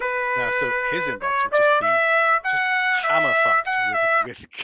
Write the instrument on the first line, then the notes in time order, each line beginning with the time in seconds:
trumpet
0.00 B4
1.20 C#5
1.52 D5
1.81 E5
2.43 F#5
3.02 E5
3.65 F#5
3.93 E5